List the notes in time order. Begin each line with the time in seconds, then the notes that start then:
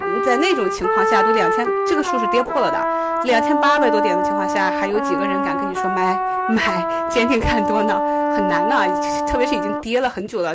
0.00 G4
0.82 A4
1.64 G4
2.05 F4
2.48 E4
3.28 D4
4.95 C#4
5.74 F#4
6.57 E4
7.42 D4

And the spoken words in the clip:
在那种情况下，都两千，这个数是跌破了的。两千八百多点的情况下，还有几个人敢跟你说买 买，坚定看多呢？很难呢，特别是已经跌了很久了。